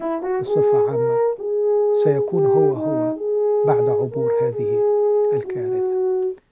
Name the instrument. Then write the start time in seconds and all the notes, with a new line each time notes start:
horn
0.00 E4
0.22 F#4
0.46 G#4
0.90 A#4
1.38 G#4
2.29 G4
2.73 D#4
3.16 G#4
4.11 A#4
4.52 G#4
5.44 F#4